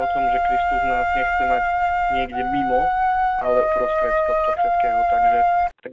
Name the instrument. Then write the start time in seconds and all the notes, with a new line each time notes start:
flute
0.00 F5
2.31 F#5
3.42 D#5
4.56 F5